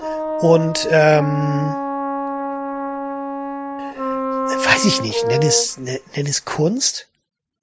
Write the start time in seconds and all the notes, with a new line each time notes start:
0.00 D#4
1.12 C#4
3.95 C4
5.09 A#3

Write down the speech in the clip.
und ähm, weiß ich nicht, nenn es, nenn es Kunst?